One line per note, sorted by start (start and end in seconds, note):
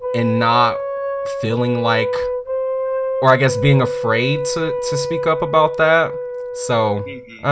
0.00 0.49 B4
0.49 1.47 C#5
1.48 2.45 B4
2.45 3.44 C5
3.44 7.37 B4